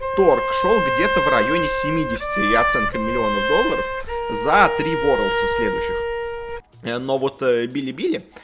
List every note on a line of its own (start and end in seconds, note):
0.00 2.19 C5
2.19 2.92 D5
2.92 4.02 C5
4.07 6.60 A#4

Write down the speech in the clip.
торг шел где-то в районе 70 и оценка миллионов долларов за три Ворлса следующих. Э, но вот э, Билли-Билли,